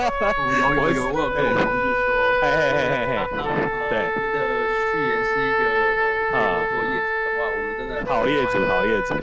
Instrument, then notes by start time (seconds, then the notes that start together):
oboe
0.00 C#5
1.13 B4
3.44 A4
8.06 B4